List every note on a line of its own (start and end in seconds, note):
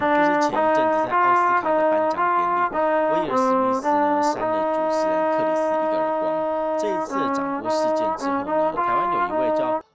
0.00 0.53 D4
0.55 1.09 D#4
1.10 1.63 F4
1.63 2.16 D#4
2.16 2.71 F4
2.73 3.27 D#4
3.29 3.82 C4
3.82 4.36 D4
4.40 7.09 D#4
7.09 7.63 C#4
7.64 8.18 D#4
8.19 8.45 C#4
8.45 8.73 D#4
8.76 9.29 F4
9.29 9.81 D#4